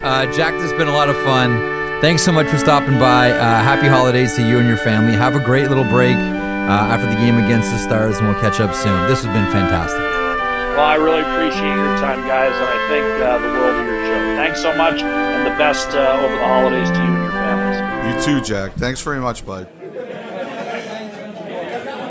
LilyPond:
<<
  \new Staff \with { instrumentName = "oboe" } { \time 4/4 \tempo 4 = 104 d''1 | e''4 fis''4 g''4 fis''4~ | fis''2 a''4 g''4~ | g''2 d''4 e''4 |
a''8 g''8 f''4 g''8 f''8 e''4 | d''4 e''2 d''4 | c''4 f''4 g''4 e''4~ | e''4 d''2 c''4 | }
  \new Staff \with { instrumentName = "oboe" } { \time 4/4 a'1~ | a'1~ | a'2. b'4~ | b'2. c''4 |
e''4 d''2 c''4 | b'4 c''2 a'4~ | a'2 g'2 | a'2 g'2 | }
  \new Staff \with { instrumentName = "cello" } { \time 4/4 fis'1 | cis'4 d'4 e'4 d'4~ | d'1~ | d'2 g'2 |
e'4 a'4 g'2~ | g'2 a'4 f'4 | e'4 d'2 c'4~ | c'2 b4 e'4 | }
  \new Staff \with { instrumentName = "cello" } { \time 4/4 d1 | a4 d'4 cis'4 d'4~ | d'2 fis4 g4~ | g2. c'4 |
cis'4 d'8 c'8 b4 c'4 | g4 c'8 b8 a4 d'4 | a4 d'4 b4 c'8 b8 | a8 g8 f4 g4 c4 | }
>>